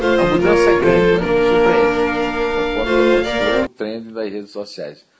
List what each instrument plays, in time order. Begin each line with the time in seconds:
0.00 double bass A3, viola F4, violin C5, oboe F5
0.17 double bass F3, oboe D#5
0.39 double bass A#3, violin A#4, oboe C#5
0.81 double bass F3, violin A4, oboe C5
1.20 double bass A#3, viola D4, oboe A#4, violin A#4
2.06 oboe F5
2.85 double bass A3, viola F4, violin C5
3.23 double bass A#3, viola A#4, violin D5
3.48 double bass C4